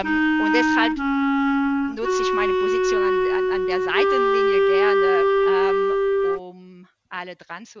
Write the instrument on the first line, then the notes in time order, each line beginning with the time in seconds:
clarinet
0.03 D#4
0.95 C#4
2.02 F#4
3.93 G4